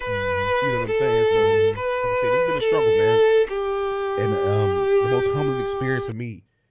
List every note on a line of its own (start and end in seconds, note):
0.00 0.85 B4
0.87 1.74 A4
1.75 2.60 B4
2.60 3.47 A4
3.49 6.09 G4